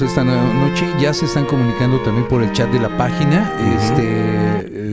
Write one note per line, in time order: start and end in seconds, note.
0.00 1.14 F3
0.00 2.28 F4
0.00 1.16 A4
0.00 1.13 C5
1.13 1.73 A#3
1.13 2.88 A#4
1.13 2.28 C#5
1.73 2.30 G#3
2.29 2.89 G3
2.29 3.45 D#4
2.29 4.60 D#5
2.88 3.46 F3
2.88 3.45 G#4
3.45 4.03 D#3
3.45 4.60 A#3
3.45 4.02 G4
4.03 4.60 F3
4.03 4.60 G#4